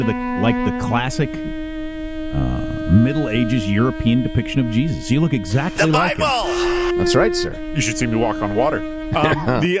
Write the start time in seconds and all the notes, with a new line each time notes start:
0.00 B3
1.07 D#4
6.42 F4
7.51 D#4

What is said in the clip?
of the like the classic uh, Middle Ages European depiction of Jesus. You look exactly like him. That's right, sir. You should see me walk on water. Um, the